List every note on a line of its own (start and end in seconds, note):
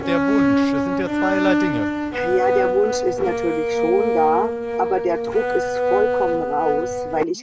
0.00 1.05 C#4
1.05 2.12 D4
2.12 3.19 B3
3.23 5.33 A#3
5.33 7.21 B3